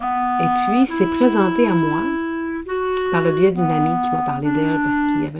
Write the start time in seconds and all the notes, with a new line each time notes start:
0.00 B3
0.88 E4
2.65 F#4
3.53 B3
4.41 D4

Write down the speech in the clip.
Et puis, c'est présenté à moi par le biais d'une amie qui m'a parlé d'elle parce qu'il y avait